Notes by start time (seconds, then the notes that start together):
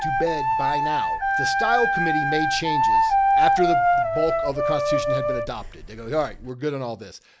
0.00 G5
0.24 A5
1.19 G5
2.63 A5
3.10 G5
3.57 F5
4.03 E5
4.54 D5